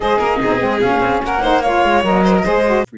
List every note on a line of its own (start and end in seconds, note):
0.00 0.19 G#3
0.00 0.40 G#4
0.00 0.18 C5
0.00 0.80 D#5
0.18 0.39 A#3
0.18 0.39 A#4
0.41 0.61 C4
0.41 0.59 D#4
0.41 1.22 G#4
0.59 0.82 G#3
0.59 0.80 C4
0.80 1.41 C#4
0.80 1.00 C#4
0.80 1.21 F5
1.00 1.21 C4
1.24 1.84 A#3
1.24 1.41 A#4
1.24 1.61 F#5
1.41 1.62 D#4
1.41 1.62 C5
1.61 2.03 F4
1.61 2.23 C#5
1.61 2.02 F5
1.84 2.03 G#3
2.03 2.44 F#3
2.03 2.43 A#4
2.03 2.85 D#5
2.24 2.34 C5
2.37 2.45 A#4
2.44 2.85 G#3
2.44 2.64 G#4
2.44 2.85 C5
2.65 2.85 F#4